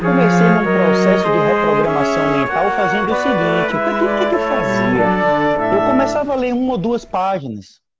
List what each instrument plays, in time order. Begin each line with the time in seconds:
0.00 cello F3, trombone G#4, trumpet C#5, clarinet F5
0.60 cello F#3, trombone A#4, clarinet D#5
1.22 cello G#3, trombone G#4, trumpet C5
1.85 cello C#4, trumpet C#5, clarinet E5
2.47 cello A#3, trombone F#4, clarinet F#5
3.09 cello B3, trumpet B4, clarinet D5
3.39 cello A3
3.68 cello G#3, trombone E4, clarinet E5
4.03 clarinet D5
4.31 cello A3, trumpet A4, clarinet C#5
4.64 cello G3
4.97 cello F#3, trombone D4, clarinet D5
5.23 cello D3
5.57 cello A2, clarinet E5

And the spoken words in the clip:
comecei num processo de reprogramação mental fazendo o seguinte: o que, que, que eu fazia? Eu começava a ler uma ou duas páginas.